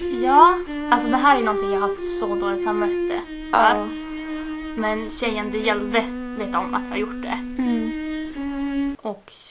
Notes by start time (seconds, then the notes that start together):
0.00 F4
0.67 D4
1.30 G4
1.97 F4
3.23 D#4
5.22 B3
7.65 D#4
8.35 C#4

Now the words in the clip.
Ja, alltså det här är någonting jag har haft så dåligt samvete för. Ja. Men tjejen det gällde vet om att jag har gjort det. Mm. Och